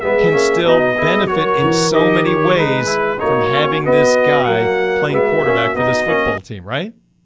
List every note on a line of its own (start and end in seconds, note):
0.00 0.33 G#3
0.00 0.31 B3
0.00 0.63 G#4
0.00 0.64 E5
0.31 0.65 A#3
0.31 0.63 C#4
0.63 1.24 B3
0.63 0.95 D#4
0.63 0.95 F#4
0.63 1.27 D#5
0.97 1.28 E4
0.97 1.29 G#4
1.24 1.55 F#3
1.24 1.92 F#4
1.24 2.56 A#4
1.24 1.91 C#5
1.61 1.91 E3
1.91 2.54 D#3
1.91 2.56 G4
1.91 2.25 D#5
2.25 2.57 C#5
2.54 3.18 G#3
2.54 2.85 D#4
2.54 3.19 G#4
2.54 3.19 B4
2.85 3.17 E4
3.18 3.85 A#3
3.18 3.50 D#4
3.18 6.38 F#4
3.18 3.83 C#5
3.50 3.82 C#4
3.84 4.45 B3
3.84 4.47 B3
3.84 4.44 D#5
4.44 5.09 F#3
4.44 5.09 A#3
4.44 5.08 F#5
5.09 5.41 G#3
5.09 5.43 B3
5.09 5.76 E5
5.44 5.74 A#3
5.44 5.76 C#4
5.74 6.06 B3
5.74 6.06 D#4
5.74 6.38 D#5
6.06 6.38 A#3
6.06 6.38 C#4